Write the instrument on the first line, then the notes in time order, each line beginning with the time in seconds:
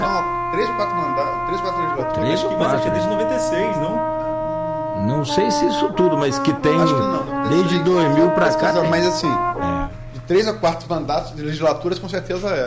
trombone
0.00 F4
2.00 D#4
5.27 D4
5.93 D#4
6.27 C#4
6.60 C4
7.26 C#4
7.92 D#4
9.22 F4
9.57 C#4